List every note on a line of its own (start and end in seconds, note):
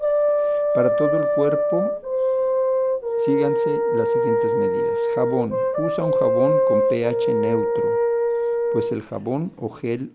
0.00 2.00 D5
2.02 3.02 C5
3.02 5.50 A#4
5.50 5.74 C5
5.74 5.99 D5
6.00 7.00 C5
7.01 9.01 A#4